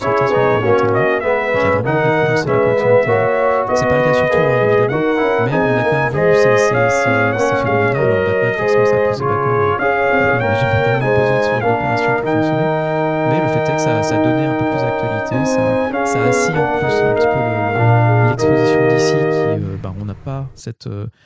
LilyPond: <<
  \new Staff \with { instrumentName = "trumpet" } { \time 4/4 \tempo 4 = 98 cis''4. dis''8 e''4 fis''4 | e''2 dis''2 | fis''4 gis''4 dis''4 f''4 | fis''8 f''8 dis''2 cis''4 |
f''4 g''4 gis''4 f''4 | g''1~ | g''4 gis''4 f''4 fis''4 | f''2 dis''2 | }
  \new Staff \with { instrumentName = "horn" } { \time 4/4 gis'4 fis'4 b'4 ais'4 | b'4 cis''4 b'2 | ais'4 gis'8 ais'8 c''4 cis''4~ | cis''2 c''4 gis'4 |
cis''2 c''4 ais'4~ | ais'1~ | ais'4 c''4 gis'4 ais'4~ | ais'4. gis'8 g'2 | }
  \new Staff \with { instrumentName = "trombone" } { \time 4/4 e'8 dis'8 cis'4 b8 cis'8 dis'4 | cis'8 b8 fis'2 gis'4 | fis'8 e'8 dis'4 gis'2 | cis'4 ais'4 gis'4 f'4 |
gis'4 ais'4 dis'4 d'4 | dis'1~ | dis'2 cis'4 d'8 dis'8~ | dis'4 d'4 ais2 | }
  \new Staff \with { instrumentName = "tuba" } { \time 4/4 cis'8 b8 ais4 gis4 dis4 | gis4 ais4 b4 ais8 gis8 | dis'8 cis'8 c'8 ais8 gis4 cis'8 c'8 | ais8 gis8 fis4 gis4 cis4 |
cis'8 c'16 cis'16 ais4 gis4 ais4 | dis2. dis'4 | cis'4 c'4 cis'8 b8 ais8 gis8 | ais4 ais,4 dis2 | }
>>